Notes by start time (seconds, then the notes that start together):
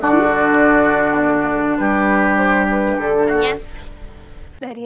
0.00 D3 D4 F#4 D5
1.76 G3 G4 B4
2.37 C5
2.70 B4
2.98 D3 A4
3.27 F#4